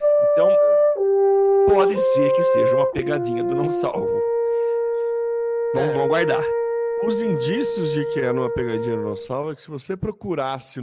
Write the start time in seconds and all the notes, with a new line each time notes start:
0.00 D5
0.96 G4
1.94 C5
2.93 F4
3.93 A#4